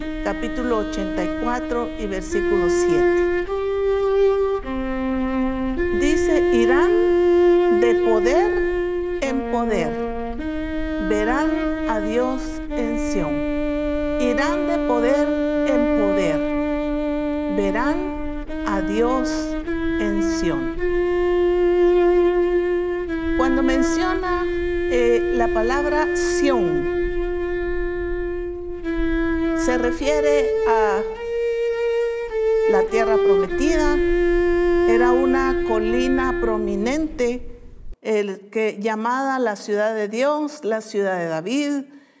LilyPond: \new Staff \with { instrumentName = "viola" } { \time 4/4 \tempo 4 = 52 dis'2 f'4 g'4 | c'4 f'2. | ais4 dis'2 d'4~ | d'1 |
dis'4 e'4 f'2 | e'4 f'2.~ | f'4 e'4 a'4 ais'4 | a'8 g'8 f'2. | }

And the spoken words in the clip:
capítulo 84 y versículo 7. Dice, irán de poder en poder verán a Dios en Sión, irán de poder en poder, verán a Dios en Sión. Cuando menciona eh, la palabra Sión, se refiere a la tierra prometida, era una colina prominente el que, llamada la ciudad de Dios, la ciudad de David,